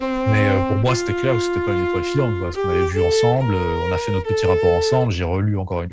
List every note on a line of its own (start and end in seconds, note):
0.00 0.85 C4
0.86 2.54 F4
2.54 2.94 G4
2.94 3.36 A4
3.40 4.23 A#4
4.23 5.07 A4